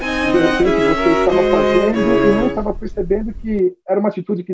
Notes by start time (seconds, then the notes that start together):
0.00 C4 D#4 D#5 G#5
0.33 F#5
0.62 C#4 E4 G#4 E5
0.97 F#4 A#4
1.28 G#3 C5 D#5
1.92 C#3 E4 G#4 C#5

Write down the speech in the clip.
E de repente você estava fazendo e não estava percebendo que era uma atitude que